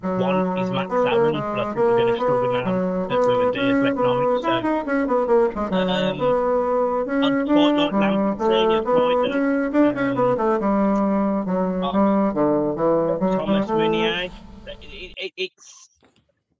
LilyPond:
\new Staff \with { instrumentName = "bassoon" } { \time 4/4 \tempo 4 = 136 fis2 b8 ais8 gis4 | ais4 b4 fis4 b4 | cis'4 b4 e'8 dis'8 cis'8 b8 | ais8 gis8 fis4 b2 |
cis'4 d'4 g4 a4 | b4 cis'4 d'8 cis'8 b8 a8 | g2 fis4 g4 | d4 e4 fis8 g8 a4 | }